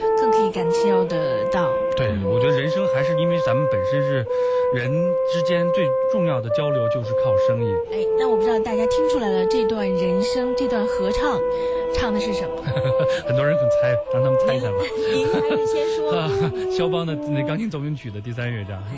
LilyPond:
\new Staff \with { instrumentName = "horn" } { \time 4/4 \tempo 4 = 109 a'4 ais'4 c''2 | b'8. c''2. b'16~ | b'8. c''2. d''16~ | d''8. c''4 ais'8 a'4. b'16~ |
b'8. a'4 b'2~ b'16~ | b'2. c''4 | d''4. c''4 b'8 a'4~ | a'4. g'8 fis'4 d'4 | }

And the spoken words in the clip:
更可以感受得到。对，嗯我觉得人声还是因为咱们本身是人之间最重要的交流就是靠声音。哎，那我不知道大家听出来了，这段人声，这段合唱，唱的是什么？很多人肯猜，让他们猜一猜吧。您您还是先说。啊，肖邦的那钢琴奏鸣曲的第三乐章。